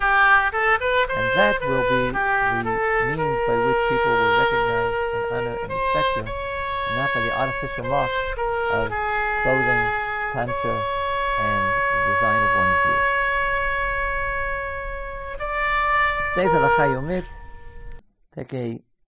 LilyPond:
\new Staff \with { instrumentName = "oboe" } { \time 4/4 \tempo 4 = 113 g'4 a'8 b'8 c''4 b'4 | g'4 a'4 ais'2~ | ais'2~ ais'8. c''4 cis''16~ | cis''2~ cis''8. c''4 ais'16~ |
ais'8. gis'2. cis''16~ | cis''1~ | cis''1~ | cis''4 d''2 ais'4 | }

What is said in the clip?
And that will be the means by which people will recognize and honor and respect you, and not by the artificial marks of clothing, tonsure, and the design of one's beard. But today's halacha yomit, take a